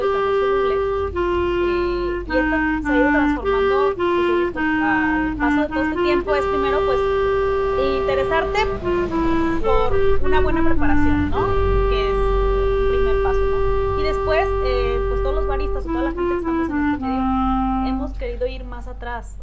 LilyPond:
\new Staff \with { instrumentName = "clarinet" } { \time 4/4 \tempo 4 = 106 g'2 f'2 | dis'4 d'4 g'4 f'4 | dis'4. d'8 dis'8 f'8 g'4~ | g'2.~ g'8 f'8 |
e'4 a'8 g'8 fis'8 e'8 d'4 | g'1~ | g'1 | e'8 f'8 e'8 d'8 c'2 | }